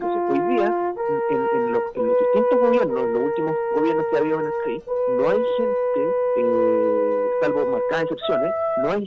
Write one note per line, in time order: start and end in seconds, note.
0.00 0.96 F4
0.96 1.92 A#4
1.95 2.89 B4
2.89 4.82 A#4
4.87 8.21 B4
8.21 8.94 E5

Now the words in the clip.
que hacer. Hoy día en, los, distintos gobiernos, en los últimos gobiernos que ha habido en el país, no hay gente, eh, salvo marcadas excepciones, no hay